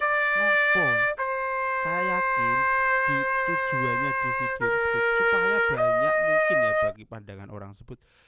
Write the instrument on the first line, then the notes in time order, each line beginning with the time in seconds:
trumpet
0.00 D5
1.17 C5
4.60 A#4
5.76 D#5